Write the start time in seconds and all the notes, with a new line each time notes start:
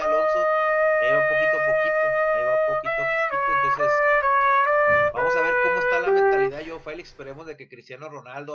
0.00 D#5
2.84 E5
3.30 C#5
3.78 D5
4.22 C#5
4.66 D5
5.17 B4
6.06 G4